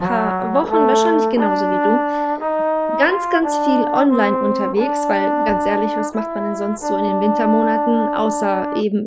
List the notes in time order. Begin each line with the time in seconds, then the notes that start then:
0.00 F#3
0.68 A3
1.39 D4
2.40 D#4
3.09 F4
3.42 D4
4.08 C4
4.79 D4
6.12 E4
6.81 D4